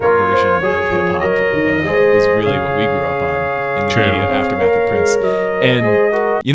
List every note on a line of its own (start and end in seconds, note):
0.00 0.60 A#3
0.00 0.62 F4
0.00 0.29 A#4
0.00 1.19 C#5
0.31 0.60 C5
0.60 0.90 F#3
0.60 1.21 G#4
0.60 1.82 C#5
0.90 1.21 F3
1.19 1.52 F#3
1.19 1.82 A#4
1.19 2.41 D#5
1.52 1.83 D#3
1.83 2.44 G#3
1.83 4.60 G#4
1.83 2.43 C5
2.43 3.96 C#3
2.43 5.79 C#5
2.43 5.20 F5
3.96 4.27 C#4
4.27 4.58 C4
4.58 4.88 A#3
4.58 5.80 A#4
4.90 5.20 G#3
5.20 5.79 F#3
5.20 6.41 D#5
5.79 6.40 G#3
5.79 6.10 G#4
5.79 6.12 C5
6.11 6.41 F#4
6.11 6.41 A#4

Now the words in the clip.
version of hip hop uh, was really what we grew up on in the True. immediate aftermath of Prince. And you